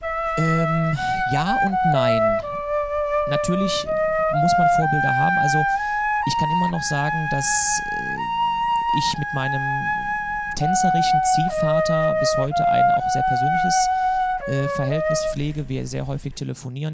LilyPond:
\new Staff \with { instrumentName = "flute" } { \time 4/4 \tempo 4 = 125 e''2 fis''4 g''8 fis''8 | e''4 d''2. | dis''4 f''4 g''2 | gis''4 ais''4 gis''2~ |
gis''4 ais''2 gis''4~ | gis''2 fis''2 | dis''2 f''4 fis''4~ | fis''2 cis''4 dis''4 | }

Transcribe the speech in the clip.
Ähm, ja und nein. Natürlich muss man Vorbilder haben. Also ich kann immer noch sagen, dass äh, ich mit meinem tänzerischen Ziehvater bis heute ein auch sehr persönliches äh, Verhältnis pflege. Wir sehr häufig telefonieren.